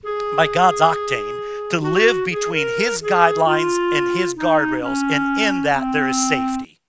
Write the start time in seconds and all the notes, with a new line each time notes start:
0.03 G#4
1.81 F#4
2.29 G#4
2.52 A#4
3.01 G#4
3.45 F4
4.35 D#4
4.80 C#4
5.73 C4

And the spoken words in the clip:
by God's octane, to live between His guidelines and His guardrails, and in that there is safety.